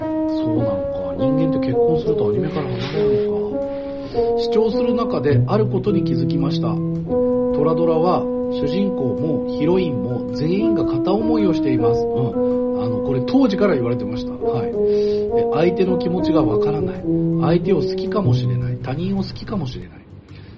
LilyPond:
\new Staff \with { instrumentName = "tuba" } { \time 4/4 \tempo 4 = 102 dis'4 cis'4 c'4 ais8 gis8 | fis4 gis4 cis'4 ais4 | b4 b,4 e2 | b1~ |
b2 e'4 dis'4 | ais4 b2.~ | b8 ais8 gis4 ais4 b8 dis'8 | gis8 fis8 e4 fis4 b,4 | }